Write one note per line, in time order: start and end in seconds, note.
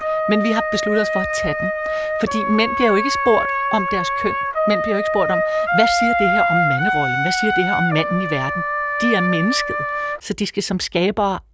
0.00 2.26 D#5
2.26 4.52 C#5
4.54 5.66 D#5
5.66 6.78 F5
6.78 7.91 F#5
7.91 10.17 D5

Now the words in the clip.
Men vi har besluttet os for at tage den. Fordi mænd bliver jo ikke spurgt om deres køn. Mænd bliver jo ikke spurgt om, hvad siger det her om manderollen? Hvad siger det her om manden i verden? De er mennesket, så de skal som skabere